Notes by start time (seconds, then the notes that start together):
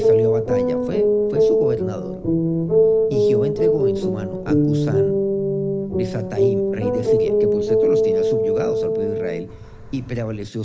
0.00 A3
0.47 B3
0.92 G#3
1.34 A3
1.78 F#3
2.24 E3
2.68 A3
3.10 G#3
3.57 A3
3.78 G3
4.01 F#3
4.46 D3
4.90 G3
5.92 F#3
6.35 G3
6.81 B3
7.04 A3
7.25 G#3
7.66 A3